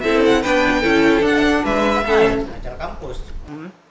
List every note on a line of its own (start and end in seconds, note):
0.00 0.44 C4
0.00 0.44 E4
0.00 0.41 A4
0.00 0.20 E5
0.25 0.42 F#5
0.41 0.84 B3
0.41 0.83 D4
0.41 0.80 B4
0.41 1.23 G5
0.80 1.21 C#4
0.80 1.21 E4
0.80 1.61 A4
1.21 1.62 D4
1.21 2.02 D4
1.21 1.65 F#5
1.64 2.05 G#3
1.64 2.04 B4
1.64 2.46 E5
2.05 2.45 A3
2.05 2.48 C#4
2.05 2.45 A4